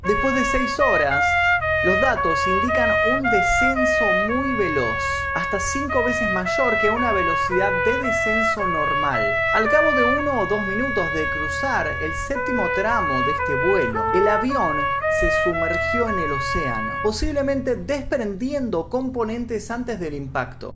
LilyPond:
\new Staff \with { instrumentName = "trumpet" } { \time 4/4 \tempo 4 = 112 cis''4. dis''8 f''4 dis''4 | cis''4 dis''4 f''4 dis''4 | cis''2. dis''4 | e''4 cis''4 b'4 e''4 |
cis''4 e''4 d''4 cis''4~ | cis''2. b'4 | cis''4 b'4 a'4 cis''4 | dis''4 e''4 cis''2 | }